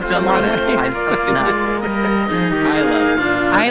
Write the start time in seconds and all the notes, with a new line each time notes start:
0.00 A3 C4 F4 C5
0.91 A#3 D5
1.38 G#3
1.80 G3 A#4 D#5
2.27 F3 D#4 G#4
2.50 D#3 G4
2.73 A#3 G#4 F5
3.17 A#2 D4 F4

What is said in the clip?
still love it. I still nut. I love this. I,